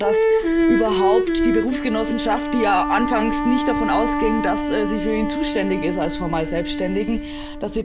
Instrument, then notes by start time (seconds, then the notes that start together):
viola
0.01 A4
0.43 E4
0.86 F#4
1.26 E4
1.69 D4